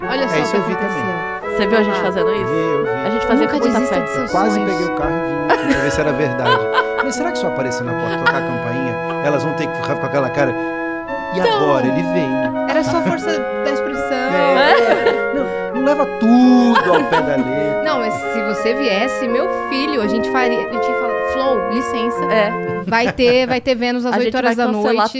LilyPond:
<<
  \new Staff \with { instrumentName = "trumpet" } { \time 4/4 \tempo 4 = 84 cis''4 d''4 e''4 cis''4 | fis''4 e''4 fis''4 gis''4~ | gis''4 fis''2 gis''4~ | gis''2.~ gis''8 a''8~ |
a''8 gis''4 fis''2 f''8~ | f''4. fis''8 gis''2 | fis''4 f''4 dis''4 cis''4 | dis''4 f''8 dis''8 cis''4 c''4 | }
  \new Staff \with { instrumentName = "horn" } { \time 4/4 a'2 b'4 a'8 b'8 | cis''2 b'2 | cis''2 b'2~ | b'2.~ b'8 cis''8~ |
cis''8 dis''2 c''4 cis''8~ | cis''2. c''8 cis''8 | dis''4. cis''4 c''4 ais'16 gis'16 | g'4 c''4. ais'4 a'8 | }
  \new Staff \with { instrumentName = "trombone" } { \time 4/4 fis'16 e'8. fis'4 e'2 | a'4 gis'4 fis'4 e'4~ | e'2 dis'4 e'4~ | e'1~ |
e'8 dis'2 gis'4.~ | gis'8 ais'4. gis'4 fis'8 f'8 | dis'4 f'8 gis'4. f'4 | dis'4 f'2. | }
  \new Staff \with { instrumentName = "tuba" } { \time 4/4 fis2 gis4 a4~ | a8 b8 cis'4 dis'4 e'8 dis'8 | cis'8 b8 a4 b4 e4~ | e2~ e8 e'4 cis'8~ |
cis'8 c'2 gis4 cis'8~ | cis'8 ais8 gis8 fis4. gis8 ais8 | c'8 gis8 cis'4 gis4 ais4 | c'8 ais8 a4 ais4 f4 | }
>>